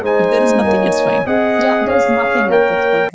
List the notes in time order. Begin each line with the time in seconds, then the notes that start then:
0.00 G#3 D#4 C5 G#5
0.64 A#3 C#5
1.26 C4 G#4 D#5 F#5
1.87 C#4 C#5 F5
2.48 A#3 A#4 G5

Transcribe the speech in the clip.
if there is nothing hmm. it's fine yeah, there's nothing at this point.